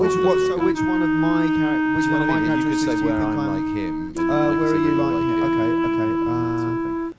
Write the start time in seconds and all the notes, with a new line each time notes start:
0.00 F#4
0.57 E4
0.73 D#4
4.15 E4